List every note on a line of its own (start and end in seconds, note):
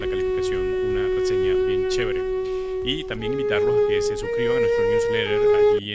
0.00 3.15 F#4
3.19 4.22 G#4
4.22 5.25 A#4
5.25 5.78 G#4